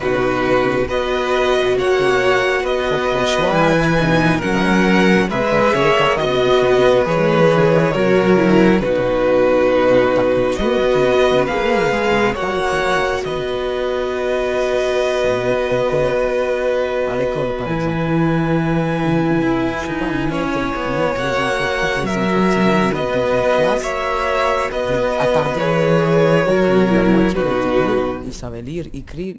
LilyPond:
<<
  \new Staff \with { instrumentName = "violin" } { \time 4/4 \tempo 4 = 68 b'4 dis''4 fis''4 dis''4 | gis''4 fis''4 e''4 dis''4 | cis''2 b'2 | dis''4 f''4 fis''4 dis''4~ |
dis''1 | gis''1 | fis''4 e''4 dis''4 e''4 | dis''4 cis''2 b'4 | }
  \new Staff \with { instrumentName = "violin" } { \time 4/4 fis'4 b'4 cis''4 b'4~ | b'4 ais'4 b'8 cis''8 dis''8 b'8~ | b'4 ais'4 fis'2 | b'2 cis''4 b'4~ |
b'1~ | b'2. cis''4~ | cis''4 ais'4 b'4 cis''4 | b'2 ais'4 fis'4 | }
  \new Staff \with { instrumentName = "viola" } { \time 4/4 dis'4 fis'2. | e'8 dis'8 cis'4 gis'4 fis'4 | gis'4 fis'8 e'8 dis'2 | fis'4 gis'4 fis'2~ |
fis'1 | e'1 | fis'1~ | fis'4 gis'4 fis'8 e'8 dis'4 | }
  \new Staff \with { instrumentName = "cello" } { \time 4/4 b,4 b4 ais4 b4 | e4 fis4 gis8 ais8 b4 | e4 fis4 b,2 | b4 ais8 gis8 ais4 b4~ |
b1 | e2 e'8 dis'8 cis'8 b8 | ais4 fis4 b4 ais4 | b4 e4 fis4 b,4 | }
>>